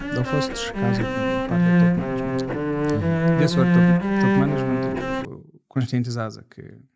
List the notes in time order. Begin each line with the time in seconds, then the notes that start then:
0.00 D4
0.25 C4
0.51 A#3
0.74 G3
1.01 C4
1.49 F3
1.98 C3
2.53 D3
3.00 E3
3.50 F3
4.00 G3
4.45 C3
5.00 C4